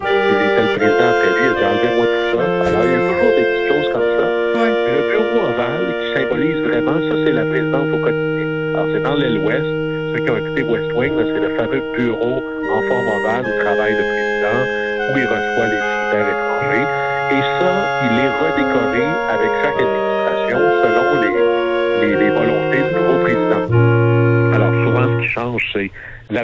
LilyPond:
<<
  \new Staff \with { instrumentName = "clarinet" } { \time 4/4 \tempo 4 = 76 d''4 f''4 d''4 c''4~ | c''4 d''2. | g''1~ | g''1 |
ais''4 gis''2 fis''4~ | fis''8 f''2.~ f''8~ | f''4 dis''4 f''4 cis''4 | c''2 ais'2 | }
  \new Staff \with { instrumentName = "clarinet" } { \time 4/4 ais'4 c''4. ais'8 a'4 | c''4 ais'2.~ | ais'1~ | ais'1~ |
ais'4 c''2.~ | c''8 cis''2.~ cis''8~ | cis''2 c''4 ais'4~ | ais'4 a'4 f'2 | }
  \new Staff \with { instrumentName = "saxophone" } { \time 4/4 g'4 f'2.~ | f'1 | dis'1~ | dis'1~ |
dis'1 | gis'1 | ais'2 f'2 | fis'4 f'8 dis'8 cis'2 | }
  \new Staff \with { instrumentName = "tuba" } { \time 4/4 g4 a4 ais4 f4 | a4 ais2. | dis1~ | dis2 dis'2 |
g4 gis2.~ | gis4 cis2 cis'8 c'8 | ais8 gis8 g4 a4 ais4 | dis4 f4 ais,2 | }
>>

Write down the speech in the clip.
qu'il était le président après lui, il a dit enlevez-moi tout ça. Alors il y a toujours des petites choses comme ça. Ouais. Mais le bureau ovale qui symbolise vraiment, ça c'est la présidence au quotidien. Alors c'est dans l'aile ouest. Ceux qui ont écouté West Wing, c'est le fameux bureau en forme ovale où travaille le président, où il reçoit les dignitaires étrangers. Et ça, il est redécoré avec chaque administration selon les, les, les volontés du nouveau président. Alors souvent, ce qui change, c'est la